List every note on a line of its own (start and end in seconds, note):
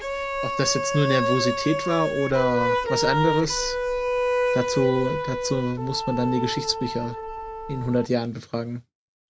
0.00 2.31 C#5
2.33 2.85 B4
2.85 3.43 A#4
3.48 5.76 B4
5.76 8.06 A4